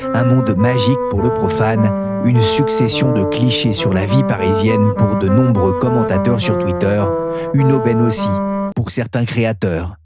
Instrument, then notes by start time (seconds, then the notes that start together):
bassoon
0.00 C4
0.56 B3
1.16 A3
1.74 G3
2.32 A3
2.89 D3
3.76 E3
3.91 F#3
4.07 G3
4.36 A3
4.65 B3
4.94 G3
5.26 C4
5.53 B3
5.83 A3
6.10 G3
6.40 F3
6.96 E3
7.56 A3
8.16 G3